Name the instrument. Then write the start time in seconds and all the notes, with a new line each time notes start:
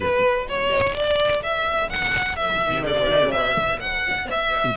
violin
0.00 B4
0.48 C#5
0.94 D5
1.42 E5
1.89 F#5
2.35 E5
2.86 D5
3.31 E5
3.80 F#5
4.30 E5